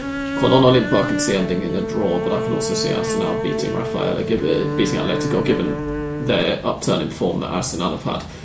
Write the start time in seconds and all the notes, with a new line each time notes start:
0.00 C#4
0.70 D4
1.35 A3
4.37 D3